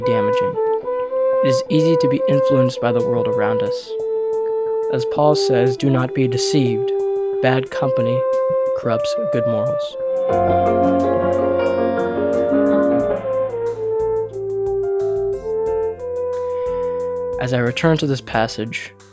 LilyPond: \new Staff \with { instrumentName = "horn" } { \time 4/4 \tempo 4 = 109 b'4 a'8 b'8 c''4 b'4 | c''4 b'2 a'4~ | a'4. g'4 e'8 g'4~ | g'2 c''2 |
d''2 c''2~ | c''2 d''2 | c''8 ais'8 a'4 g'2 | a'4 b'2. | }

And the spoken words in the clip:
damaging. It is easy to be influenced by the world around us. As Paul says, do not be deceived. Bad company corrupts good morals. As I return to this passage,